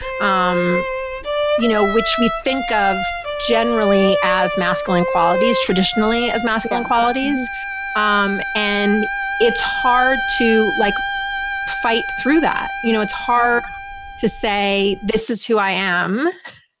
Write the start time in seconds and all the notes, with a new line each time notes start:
0.01 C5
1.24 D5
1.61 E5
2.45 F5
3.24 D5
4.86 C5
5.69 F5
6.53 G5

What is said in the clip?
um, you know, which we think of generally as masculine qualities, traditionally as masculine yeah. qualities. Mm-hmm. Um, and it's hard to like fight through that. You know, it's hard to say, this is who I am